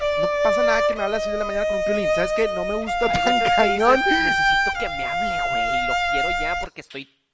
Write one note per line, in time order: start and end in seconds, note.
0.00 0.95 D5
0.96 2.86 D#5
2.86 3.79 F5
3.79 4.74 G5
4.74 6.65 F5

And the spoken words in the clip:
No pasa nada que me hable así de la mañana con un piolín. ¿Sabes qué? No me gusta Hay tan veces que cañón. dices, necesito que me hable, güey. Lo quiero ya porque estoy